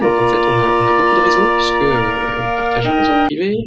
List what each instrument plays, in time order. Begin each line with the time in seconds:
0.00 tuba A#3, clarinet F4, oboe D5, flute A#5
1.90 clarinet A#4
2.36 flute F5
2.83 tuba D#4, oboe D#5, flute G5
3.07 tuba D4